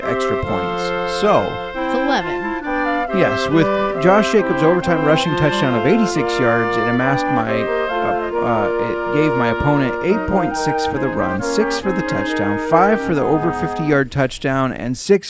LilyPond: <<
  \new Staff \with { instrumentName = "flute" } { \time 4/4 \tempo 4 = 137 e''4 f''2. | g''4 a''4 g''8 f''8 e''4 | d''4 e''4 c''4 g''4 | a''4 f''2. |
g''4 dis''4 f''8. dis''16 d''4~ | d''2. dis''8 f''8 | g''4 c''4 cis''4 c''4 | ais'2 gis'2 | }
  \new Staff \with { instrumentName = "oboe" } { \time 4/4 c''1~ | c''2 d''4 c''4 | b'4 c''4 g'4 c''4~ | c''2 d''2~ |
d''4 c''2 ais'4~ | ais'1~ | ais'4 gis'8 g'8 f'8 g'8 gis'4~ | gis'4 g'4 dis'2 | }
  \new Staff \with { instrumentName = "clarinet" } { \time 4/4 g'4 a'2. | e'4 f'8 e'8 d'4 g'4~ | g'2 e'4 c'4 | f'1 |
d'4 g'4 f'2~ | f'2. dis'4~ | dis'2 cis'4 dis'4~ | dis'4. cis'8 b2 | }
  \new Staff \with { instrumentName = "bassoon" } { \time 4/4 c'4 f2. | c'4 f'4 b4 c'4 | g4 c'4 c4 e4 | f8 g8 a4 ais2 |
b4 c'8 ais8 a4 ais4~ | ais2. fis8 f8 | dis4 gis4 ais4 c'8 cis'8 | dis'4 dis4 gis,2 | }
>>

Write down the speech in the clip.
extra points. So, It's 11. Yes, with Josh Jacobs' overtime rushing touchdown of 86 yards, it amassed my uh, uh, it gave my opponent 8.6 for the run, 6 for the touchdown, 5 for the over 50 yard touchdown, and 6